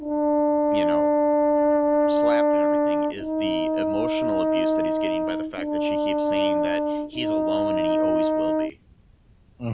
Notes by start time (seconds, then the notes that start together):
0.00 D4
3.17 D#4
5.56 D4
7.13 D#4